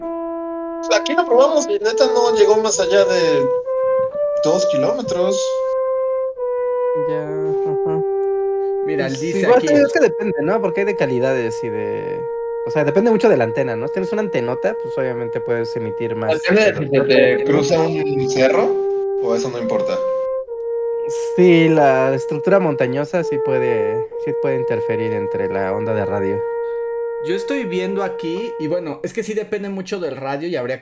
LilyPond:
\new Staff \with { instrumentName = "horn" } { \time 4/4 \tempo 4 = 66 e'2 a'4 b'4 | c''8 d''4 c''4. b'4 | g'2 ais'2~ | ais'1~ |
ais'2~ ais'8 gis'4 g'8~ | g'4. c''4 ais'4.~ | ais'4. a'4 ais'4.~ | ais'1 | }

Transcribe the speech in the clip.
Aquí lo probamos y neta no llegó más allá de dos kilómetros. Ya, ajá. Mira, Pues, dice igual aquí. te digo, es que depende, ¿no? Porque hay de calidades y de. O sea, depende mucho de la antena, ¿no? Si tienes una antenota, pues obviamente puedes emitir más. ¿Depende de si pero- se te cruza un cerro? ¿O eso no importa? Sí, la estructura montañosa sí puede, sí puede interferir entre la onda de radio. Yo estoy viendo aquí, y bueno, es que sí depende mucho del radio y habría